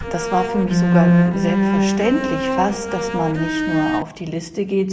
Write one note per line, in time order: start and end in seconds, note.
0.01 0.68 A#3
0.69 1.31 F3
1.31 1.99 G3
2.02 2.69 C4
2.69 3.35 A#3
3.35 4.02 D#4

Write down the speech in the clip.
Das war für mich sogar selbstverständlich fast, dass man nicht nur auf die Liste geht,